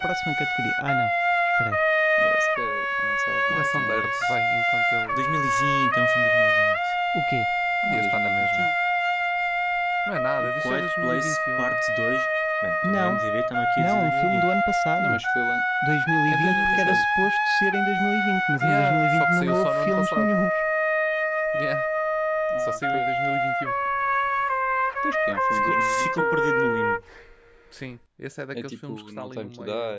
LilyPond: \new Staff \with { instrumentName = "trumpet" } { \time 4/4 \tempo 4 = 71 fis''4 f''4 dis''4 cis''4~ | cis''4 f''4 cis''4 dis''4 | f''1 | dis''1 |
f''2 fis''4 gis''4~ | gis''4 fis''4 f''4 dis''4~ | dis''2. f''4 | cis''4 c''8 cis''16 dis''16 c''4 ais'4 | }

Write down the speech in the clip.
Próxima categoria. Ah, não. Espera aí. Yeah, se quer avançar. Direção de Place. arte, vai, enquanto ele. 2020, é um filme de 2020. O quê? Podia estar na 2021. mesma. Não é nada, isso é Quiet Place 2021. Parte 2. Mano, Não. não. MDB aqui a Não, um filme do ano passado. Não, mas foi lá. 2020, É porque era 2020. suposto ser em 2020, mas Yeah, em 2020 só que não houve filmes nenhuns. Yeah, Ah, Só saiu pois. em 2021. Pois, porque é um filme Ficou, de 2021. ficou perdido no limbo. Sim, esse é É daqueles tipo filmes que está No ali no meio.